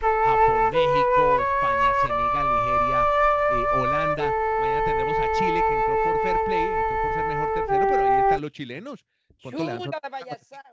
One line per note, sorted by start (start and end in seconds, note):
0.02 0.71 A4
0.73 1.38 B4
1.38 2.07 C#5
2.08 4.17 D5
4.18 7.67 A4
7.67 8.37 G4